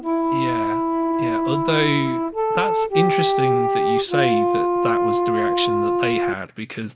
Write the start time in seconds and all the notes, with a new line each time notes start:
0.00 E4
2.32 A4
2.88 G4
4.06 F4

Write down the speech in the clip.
Yeah, yeah. Although that's interesting that you say that that was the reaction that they had because